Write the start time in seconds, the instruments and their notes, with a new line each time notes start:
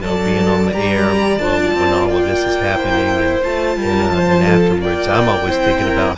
0.00 cello F#3, viola A4, violin D5 A5
0.72 cello G3, viola G4, violin A#5
1.38 cello D4, viola F4, violin A5
1.73 cello C4
2.06 cello A#3, violin G5
2.74 viola E4, violin C5
3.43 cello A3, viola F4, violin A5
3.76 cello G3, violin A#4
4.09 cello F3, violin C5
4.45 violin A4
4.78 cello A#3, violin D5 G5
5.45 cello C4, viola E4, violin C5
5.82 violin A#4